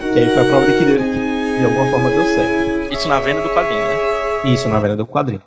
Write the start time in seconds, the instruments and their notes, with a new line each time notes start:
0.00 tuba D#4, viola F#4 A#4, violin F#5
0.95 tuba C4, viola D#4 G#4, violin G#5
1.94 tuba C#4, viola E4
2.89 viola G#4 C#5, violin E5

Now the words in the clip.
Que aí foi a prova de que, que de alguma forma deu certo. Isso na venda do quadrinho, né? Isso, na venda do quadrinho.